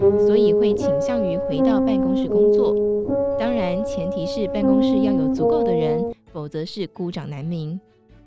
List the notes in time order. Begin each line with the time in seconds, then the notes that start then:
0.00 G#3
0.79 C#4
1.56 C4
2.28 G#3
3.08 C#4
4.60 C4
5.39 A#3